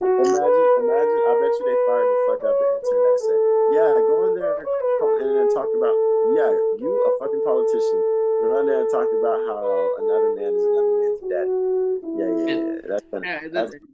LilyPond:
\new Staff \with { instrumentName = "horn" } { \time 4/4 \tempo 4 = 150 fis'4 b'4 ais'2 | b'2 cis''4 b'4 | a'2. d''8 cis''8 | b'8 a'8 gis'4 a'2~ |
a'4 b'4 a'2~ | a'1 | b'4 a'4 gis'2 | fis'2 e'2 | }